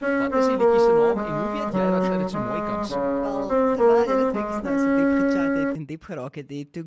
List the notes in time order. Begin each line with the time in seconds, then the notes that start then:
0.01 C#4
0.30 C4
0.58 A#3
1.14 G#3
1.72 F#3
2.32 G#3
2.88 C#3
3.48 C4
3.77 A#3
4.06 C4
4.33 G#3
4.62 C#4